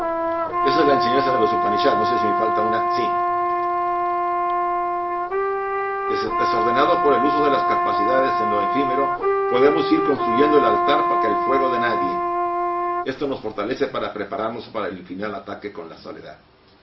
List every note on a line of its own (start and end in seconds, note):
0.00 0.48 E4
0.49 5.30 F4
5.30 6.27 G4
6.29 9.19 F4
9.21 10.17 G4
10.17 13.08 F4